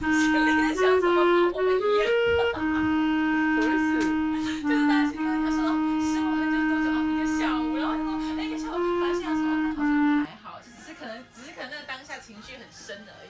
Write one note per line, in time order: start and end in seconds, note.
0.01 0.75 D#4
0.75 1.00 F#4
1.00 1.52 F4
1.54 1.79 F#4
1.79 2.04 G#4
2.04 2.55 A#4
2.55 4.60 D#4
4.60 5.11 D4
5.13 8.72 D#4
8.72 9.21 F4
9.21 9.73 D#4
9.75 10.25 D4